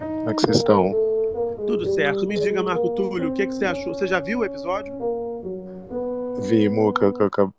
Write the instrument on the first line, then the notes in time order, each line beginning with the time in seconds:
tuba
0.00 D#4
0.46 A#3
0.90 A3
1.34 A#3
1.57 G#3
1.83 G3
2.27 G#3
2.72 A#3
3.19 C4
3.65 C#4
5.00 A#3
5.43 F#3
5.90 B3